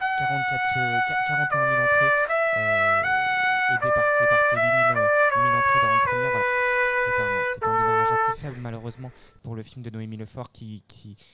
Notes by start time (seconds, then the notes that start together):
0.00 F#5
1.50 D5
2.28 E5
3.03 F#5
3.80 D5
4.56 E5
4.95 D5
5.30 C#5
6.06 B4
7.62 A4